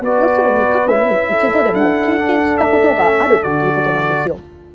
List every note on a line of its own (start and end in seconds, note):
0.00 0.86 B3
0.00 0.88 F#4
0.00 1.30 B4
0.00 0.88 D5
0.86 1.71 C#4
0.86 2.18 E4
0.86 1.74 E5
1.30 4.27 A4
1.73 2.59 D4
1.73 2.57 F#5
2.18 3.03 D4
2.57 3.44 A3
2.57 3.42 E5
3.03 3.43 C#4
3.42 4.27 D3
3.42 4.27 F#4
3.42 4.27 D5